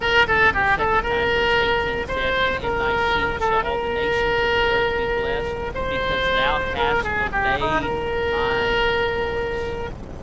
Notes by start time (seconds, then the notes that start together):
0.00 A#4
0.27 A4
0.53 G4
0.78 A4
1.02 A#4
2.08 C5
2.62 A#4
3.40 A4
3.63 A#4
5.74 C5
6.77 A#4
7.03 G#4
7.32 G4
7.60 D#4
7.81 A#4